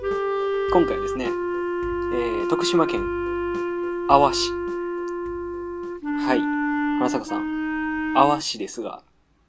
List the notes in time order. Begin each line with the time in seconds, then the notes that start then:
0.00 G4
1.20 F4
6.01 D4
7.25 D#4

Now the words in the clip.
今回はですね、えー、徳島県、阿波市。はい、花坂さん、阿波市ですが、